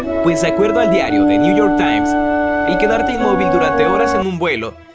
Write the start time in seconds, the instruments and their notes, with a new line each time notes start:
0.00 tuba C#4, horn E4, flute A4 E5
1.07 tuba D4, horn D4, flute F#5
2.65 tuba C#4
3.18 tuba B3, horn C#4, flute C#5
3.71 tuba A#3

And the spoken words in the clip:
pues de acuerdo al diario The New York Times, el quedarte inmóvil durante horas en un vuelo